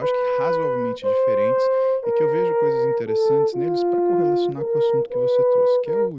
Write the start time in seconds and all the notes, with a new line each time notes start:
0.00 B4
1.02 C5
2.03 A#4
3.06 A4
3.52 F4
4.57 A#4
5.10 B4
5.86 A#4